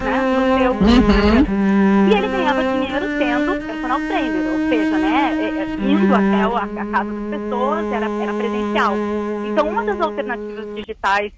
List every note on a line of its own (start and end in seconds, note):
0.00 0.71 C4
0.71 1.43 G#3
1.47 2.16 G3
2.16 2.88 C4
2.89 3.60 D4
3.60 5.77 D#4
5.78 6.49 G3
6.49 10.83 G#3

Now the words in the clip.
né, no seu uhum. E ele ganhava dinheiro sendo personal trainer, ou seja, né, eh, eh, indo até a casa das pessoas, era, era presencial. Então, uma das alternativas digitais